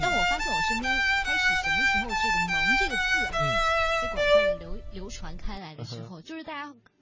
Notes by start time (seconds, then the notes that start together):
0.00 F5
0.39 A5
0.83 G5
1.24 F#5
1.63 G5
2.09 A5
2.48 G5
2.89 F#5
3.32 E5
4.16 D5